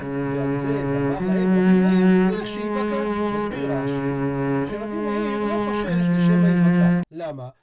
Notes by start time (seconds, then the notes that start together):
0.00 C#3
1.18 F#3
2.33 G#3
3.53 C#3
4.68 G#3
5.86 F3